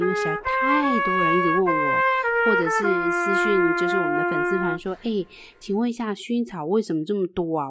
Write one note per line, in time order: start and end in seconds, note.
0.00 0.40 G#4
0.44 0.82 C5
0.82 1.62 C#5
1.66 2.23 C5
2.23 2.63 A#4
2.65 2.83 A4
2.83 4.83 F4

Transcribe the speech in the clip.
因为实在太多人一直问我，或者是私讯，就是我们的粉丝团说：“哎，请问一下薰衣草为什么这么多啊？